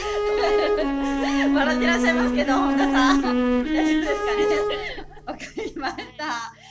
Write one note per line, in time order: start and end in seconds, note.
0.00 0.81 G#4
0.81 1.62 C#4
1.63 2.44 B3
2.45 3.23 C#4
3.23 3.64 B3
3.65 4.05 D#4
4.05 4.86 G#4